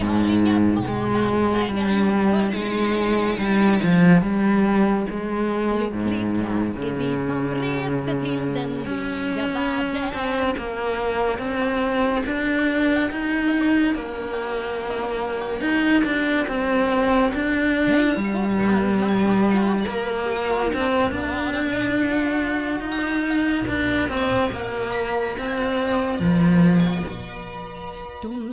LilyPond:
\new Staff \with { instrumentName = "cello" } { \time 4/4 \tempo 4 = 71 gis,4 gis4 g4 gis4 | g8 f8 g4 gis4 gis,4 | cis2~ cis8 cis'4. | c'8 ais4 c'4 d'4 dis'8~ |
dis'8 ais2 dis'8 d'8 c'8~ | c'8 d'4 g2 ais8~ | ais8 c'8 d'2 dis'4 | d'8 c'8 ais4 c'4 f4 | }